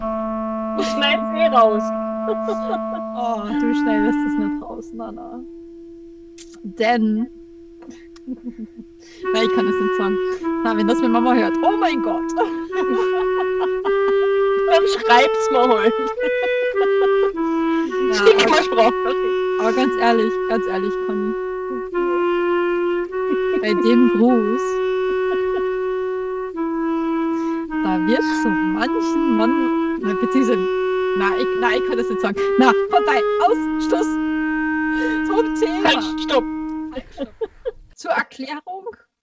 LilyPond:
\new Staff \with { instrumentName = "clarinet" } { \time 4/4 \tempo 4 = 52 a2. d'4 | e'1 | fis'4 e'2 fis'4 | g'4 a'4 b'8 g'8 e'8 fis'16 g'16 |
fis'2. f'4 | fis'8 f'8 fis'2 e'4 | dis'4 e'4 fis'2 | g'8 gis'8 dis'2. | }